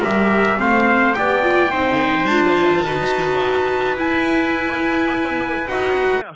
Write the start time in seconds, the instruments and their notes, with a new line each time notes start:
0.00 double bass G3, viola G4, trumpet A#4 E5
0.56 double bass A3, viola C4, trumpet C5 F5
1.14 double bass B3, viola G4, trumpet D5 G5
1.42 viola F4
1.71 double bass C4, viola D#4, trumpet C5
2.24 double bass D4, viola F4, trumpet A5
2.85 double bass D#4, viola F#4, trumpet B4
3.96 double bass E4, viola E4, trumpet G#5
5.67 double bass D#4, viola F#4, trumpet F#5